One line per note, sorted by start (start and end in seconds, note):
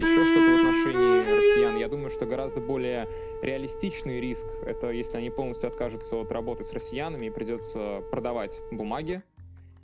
0.01 0.93 E4
0.93 1.23 F#4
1.25 1.86 G#4
1.86 9.13 A4